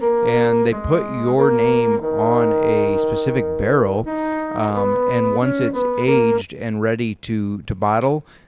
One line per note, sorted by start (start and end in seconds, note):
0.00 0.67 A#3
0.71 1.36 G#3
1.36 2.00 A#3
2.00 4.02 D#3
4.05 4.72 D#4
4.73 5.40 B3
5.40 5.72 C#4
5.72 6.06 B3
6.06 6.39 A#3